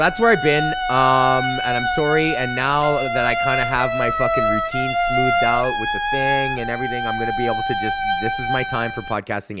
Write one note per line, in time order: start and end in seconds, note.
0.00 2.81 F#5
2.82 3.75 F5
3.78 4.70 E5
4.70 5.63 F5
5.63 6.57 G#5
6.57 9.14 G5